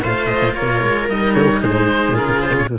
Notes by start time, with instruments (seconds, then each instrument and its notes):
0.00 cello A3 F4, viola C5, oboe F5
0.25 oboe D#5
0.53 cello A#3, viola A#4, oboe C#5
0.81 cello G#3
1.08 cello G3 D#4, oboe D#5
1.33 oboe C#5
1.61 cello G#3, viola G#4, oboe C5
2.14 cello C#3 F4, oboe A#4
2.41 oboe C5
2.57 oboe C#5